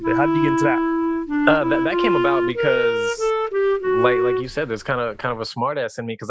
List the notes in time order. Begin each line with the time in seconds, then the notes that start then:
0.00 E4
1.26 D4
1.60 E4
1.89 F4
2.54 A#4
3.18 A4
3.51 G4
3.79 F#4